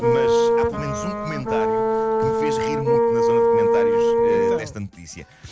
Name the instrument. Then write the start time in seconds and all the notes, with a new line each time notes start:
bassoon
0.00 A#3
0.71 G#3
1.45 A3
2.84 A#3